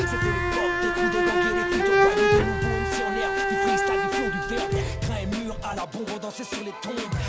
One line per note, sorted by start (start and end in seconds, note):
0.00 1.80 F4
1.80 2.09 G4
2.09 2.39 G#4
2.41 4.81 G4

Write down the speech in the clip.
C'était l'époque des coups, des gangs et des futurs voyous Des nouveaux MC en herbe, du freestyle, du flow, du verbe. Crains et mur à la bombe, on dansait sur les tombes.